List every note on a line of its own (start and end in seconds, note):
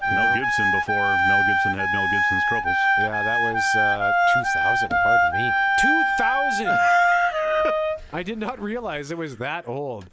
0.00 0.40 G5
0.40 0.84 G#5
0.86 1.75 G5
1.77 2.64 G#5
2.64 3.08 G5
3.11 3.53 G#5
3.53 3.97 G5
3.98 4.43 F5
4.43 4.87 G5
4.89 5.31 F5
5.31 6.64 G5
6.64 7.31 F5
7.31 7.97 D#5